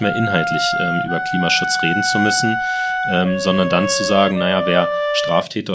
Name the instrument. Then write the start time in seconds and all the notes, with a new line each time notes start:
clarinet
0.00 F5
1.06 F#5
3.24 C#5
4.34 D5